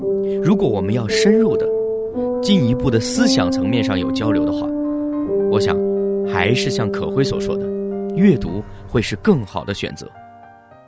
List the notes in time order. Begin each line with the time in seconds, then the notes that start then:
0.00 G3
1.07 A3
2.14 B3
3.14 C4
4.20 D4
5.26 G3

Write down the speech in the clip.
如果我们要深入的、进一步的思想层面上有交流的话，我想还是像可辉所说的，阅读会是更好的选择。